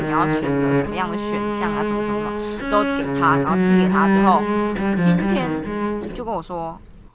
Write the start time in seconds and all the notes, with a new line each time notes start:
0.00 D#3
0.43 C#3
0.85 G#3
2.60 C#4
3.03 C#3
3.48 F#3
3.90 G3
4.31 G#3
4.78 G3
4.97 F3
5.21 G3
5.41 D#3
5.65 G#3